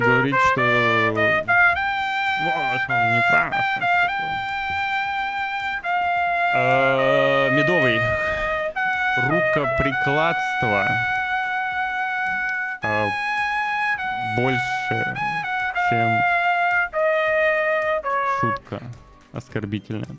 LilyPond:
\new Staff \with { instrumentName = "trumpet" } { \time 4/4 \tempo 4 = 103 ais'8 c''8 d''4 dis''8 f''8 g''4~ | g''4 f''4 g''8 f''8 g''4~ | g''2 f''2 | dis''2. fis''4 |
dis''8 e''8 fis''2.~ | fis''2 gis''2 | fis''2 gis''8 fis''8 f''4~ | f''4 dis''2 cis''4 | }